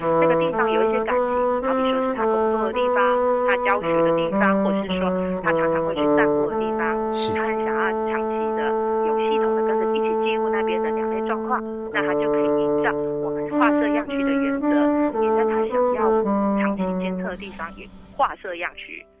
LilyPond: \new Staff \with { instrumentName = "bassoon" } { \time 4/4 \tempo 4 = 111 e4 a4 b4 c'4 | a4 b2 e4 | g4 fis4 e4 d4 | a1~ |
a1~ | a2 d2~ | d4 d'4 cis'4 d'4 | a4 b8 a8 g4 fis4 | }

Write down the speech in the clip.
那个地方有一些感情，好比说是他工作的地方，他教学的地方，或者是说他常常会去散步的地方，是他很想要长期的有系统的跟着一起记录那边的鸟类状况，那他就可以依照我们划设样区的原则，也在他想要长期监测的地方也划设样区。